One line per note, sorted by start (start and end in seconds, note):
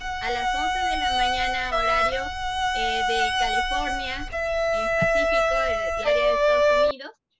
0.00 1.71 F#5
1.71 2.11 E5
2.11 4.29 F#5
4.32 6.05 E5
6.05 6.91 D5